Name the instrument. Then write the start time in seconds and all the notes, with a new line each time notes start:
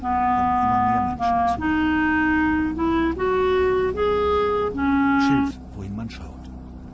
clarinet
0.00 B3
1.17 A#3
1.58 D#4
2.74 E4
3.15 F#4
3.93 G#4
4.72 C#4